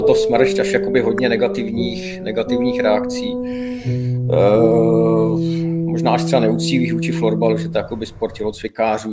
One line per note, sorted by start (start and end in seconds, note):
0.00 0.34 A3
0.34 1.73 G3
1.76 2.46 F#3
2.46 3.84 B3
3.84 4.54 B2
4.55 7.69 E3